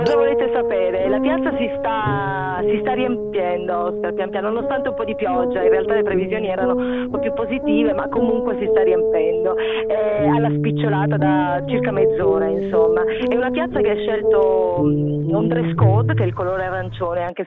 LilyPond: \new Staff \with { instrumentName = "tuba" } { \time 4/4 \tempo 4 = 118 ais2 c'4 cis'4 | cis4 gis2.~ | gis4 cis'4. b8 a8 gis8 | fis4 b4 cis'4 d'8 cis'8 |
b4 a2. | d2 d'8 cis'8 b8 a8 | g4 a4 b4 gis4 | a4 d4 e4 a,4 | }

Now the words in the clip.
Cosa do- volete sapere? La piazza si sta, si sta riempiendo, Oscar, pian piano, nonostante un po' di pioggia, in realtà le previsioni erano un po' più positive, ma comunque si sta riempendo, eh, alla spicciolata da circa mezz'ora, insomma. È una piazza che ha scelto mh, un dress code, che è il colore arancione, anche